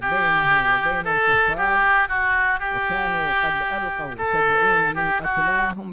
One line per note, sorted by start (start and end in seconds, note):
0.01 1.04 G4
1.04 1.56 A4
1.56 2.08 G4
2.08 2.59 F#4
2.59 4.16 G4
4.17 4.94 A4
4.94 5.21 G4
5.23 5.73 F#4